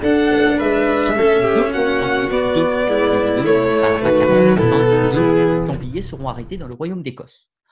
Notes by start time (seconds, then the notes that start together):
0.00 D4 A4 F#5
0.57 G#3 B4 E5
1.16 A3 C#4 A4
1.41 G4
1.72 A#3 F#4 F#5
2.30 B3 D5
2.87 G#3 E4
3.44 A3 C#5
4.01 D#3 F#4 B4
4.28 F#3
4.57 B2 B3 E4 A4
4.88 D#4
5.14 E3 E4 G#4